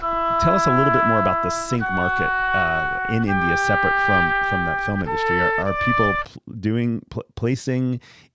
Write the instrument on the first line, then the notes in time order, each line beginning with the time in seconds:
oboe
0.00 E4
1.79 F#4
3.26 G4
5.05 A4
5.65 D5